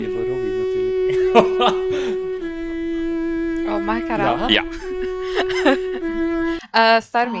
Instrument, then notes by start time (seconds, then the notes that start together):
viola
0.00 F#4
2.40 E4
4.81 F#4
6.01 E4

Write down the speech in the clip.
weer voor Robbie, natuurlijk. Oh, mag ik herhalen? Ja. Eh Starmie.